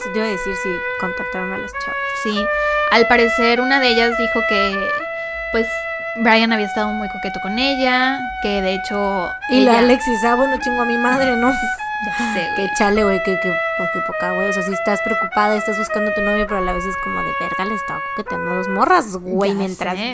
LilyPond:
\new Staff \with { instrumentName = "trumpet" } { \time 4/4 \tempo 4 = 102 b'2. cis''4 | d''4 e''4 fis''4 e''4 | d''8 e''2~ e''8 fis''4~ | fis''1 |
gis''4 a''4 gis''4 fis''4 | gis''2 e''2 | dis''4 e''4 fis''8 e''8 dis''4 | cis''2. b'4 | }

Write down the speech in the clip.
Yo iba a decir si contactaron a las chavas. Sí, al parecer una de ellas dijo que pues Brian había estado muy coqueto con ella, que de hecho... Y la Alexis, ah, bueno, chingo a mi madre, ¿no? Ya sé, Que güey. chale, güey, que, que, po- que poca, güey. O sea, si estás preocupada, estás buscando a tu novio, pero a la vez es como de verga, le estaba coqueteando a dos morras, güey, Ya mientras sé.